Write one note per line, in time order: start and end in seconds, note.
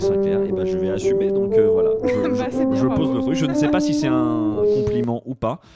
0.00 0.49 G3
0.49 0.99 F#3
1.02 1.49 G3
1.49 2.00 A3
2.02 2.52 B3
2.53 3.52 C4
3.52 4.01 D4
4.01 4.51 D#4
4.54 5.04 G#3